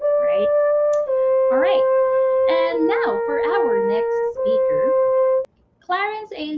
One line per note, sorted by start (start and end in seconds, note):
0.00 1.07 D5
1.07 2.71 C5
2.71 4.34 A#4
4.35 5.44 C5